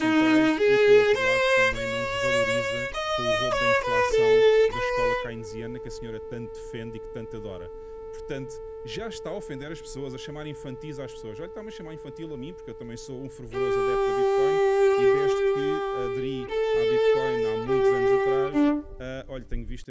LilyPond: \new Staff \with { instrumentName = "violin" } { \time 4/4 \tempo 4 = 102 dis'4 gis'4 c''4 cis''4~ | cis''4 dis''4 cis''8 b'8 a'4 | b'4 a'2.~ | a'1~ |
a'1~ | a'2. g'4~ | g'1 | a'2 g'4. d'8 | }